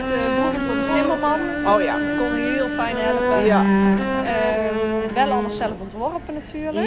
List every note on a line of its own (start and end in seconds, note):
0.00 0.55 C4
0.55 1.09 C#4
1.09 2.88 D4
2.89 3.44 B3
3.46 3.98 G3
3.98 4.25 C4
4.27 4.54 B3
4.54 5.09 A3
5.10 5.65 G#3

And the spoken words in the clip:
De broer van Tom timmerman. Oh ja. Kon heel fijn helpen. Ja. Ehm, wel alles zelf ontworpen natuurlijk.